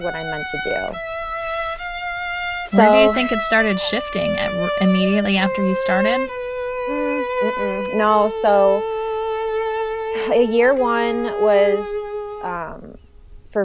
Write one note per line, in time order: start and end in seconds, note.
0.00 0.90 F#5
0.92 1.77 E5
1.77 2.67 F5
2.72 3.57 E5
3.57 5.36 D5
5.38 6.27 C5
6.27 8.06 B4
8.08 10.76 A4
10.77 12.56 G#4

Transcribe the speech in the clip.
what I'm meant to do. So, Where do you think it started shifting at, immediately after you started? Mm, no. So a year one was um, for